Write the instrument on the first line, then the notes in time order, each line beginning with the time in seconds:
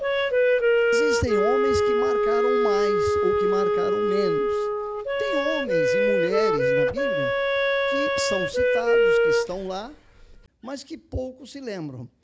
clarinet
0.00 C#5
0.31 B4
0.60 A#4
1.26 G#4
5.05 C#5
5.67 B4
6.30 A4
6.58 B4
6.95 C#5
8.53 B4
8.83 A#4